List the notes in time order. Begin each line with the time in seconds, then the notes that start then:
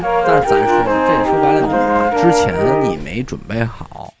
0.00 A#3 A#4 C#5 F5
0.22 G#4 C5
0.43 D#4 G4 A#4 G5
0.64 D4 F4
0.84 C4 D#4 C5 G#5
1.25 A#3 G4 G5
1.67 G#3 C5 F5
2.10 A#3 D4 A#4
2.53 D#3 G4 D#5